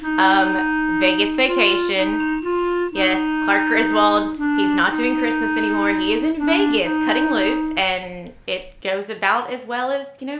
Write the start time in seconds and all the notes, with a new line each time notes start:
0.00 D#4
1.45 F4
1.94 D#4
2.41 F4
2.92 D#4
4.36 D4
4.86 D#4
6.36 D4
6.81 D#4